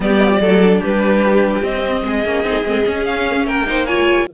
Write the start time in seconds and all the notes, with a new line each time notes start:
0.00 G3 B3 G4 D5
0.40 F#3 A3 A4
0.63 D4
0.80 G3 G4 B4
1.62 C4 D#5
2.04 G#3 G#4
2.24 A#3 C#4
2.43 C4 D#4
2.65 G#3 C4
2.85 C#4
3.05 F5
3.46 A#3 A#4 G5
3.66 D#4 C5
3.86 F4 C#5 G#5